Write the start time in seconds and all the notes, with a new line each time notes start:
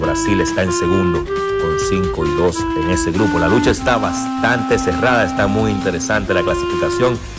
0.00 E4
0.64 F4
1.26 G4
2.17 F4
2.52 E4
3.13 D4
3.75 C4
6.26 F4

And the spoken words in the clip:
Brasil está en segundo con 5 y 2 en ese grupo. La lucha está bastante cerrada, está muy interesante la clasificación.